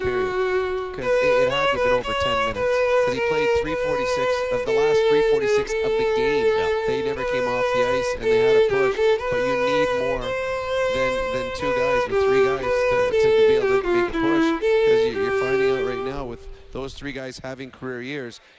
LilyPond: \new Staff \with { instrumentName = "violin" } { \time 4/4 \tempo 4 = 119 fis'2 b'4 cis''8 b'8 | cis''4 b'4~ b'16 ais'4 b'8.~ | b'4~ b'16 a'4. gis'8 a'8.~ | a'2~ a'16 b'4.~ b'16~ |
b'16 a'4 g'8 a'8 b'4.~ b'16~ | b'16 c''2~ c''8. b'4 | g'4 b'4 a'4 g'8 f'8 | e'4 a'4 g'2 | }